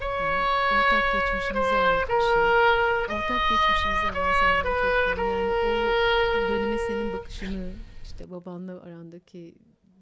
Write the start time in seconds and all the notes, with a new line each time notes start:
0.00 C#5
1.54 C5
2.08 A#4
3.08 D#5
4.13 C#5
4.64 B4
5.16 A#4